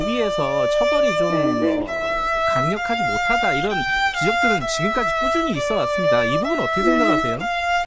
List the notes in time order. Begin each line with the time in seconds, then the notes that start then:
0.00 D5
1.87 E5
2.76 F5
3.70 G5
4.13 F5
4.61 E5
5.55 D5
6.44 E5
7.39 F5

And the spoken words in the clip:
미비해서 처벌이 좀. 어, 강력하지 못하다 이런 지적들은 지금까지 꾸준히 있어 왔습니다. 이 부분 어떻게 네네. 생각하세요?